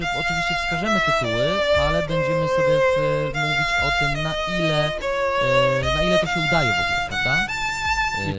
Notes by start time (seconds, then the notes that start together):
0.01 F5
0.84 E5
1.24 D5
2.08 C5
3.33 F5
4.15 D#5
5.01 C#5
5.82 D#5
6.25 F5
7.11 F#5
7.48 A5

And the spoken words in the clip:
e, oczywiście wskażemy tytuły, ale będziemy sobie w, mówić o tym na ile, e, na ile to się udaje w ogóle, prawda? I E,